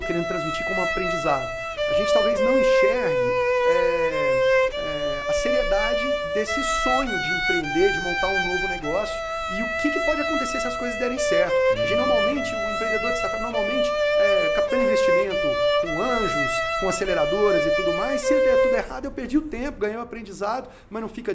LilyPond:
\new Staff \with { instrumentName = "violin" } { \time 4/4 \tempo 4 = 102 e''2. d''4 | c''4 b'2 c''4 | d''2. e''4 | fis''4 g''2 e''4~ |
e''2. d''8 c''8 | d''4 e''2 d''4~ | d''4 c''4 d''4 e''4~ | e''4 d''2 c''4 | }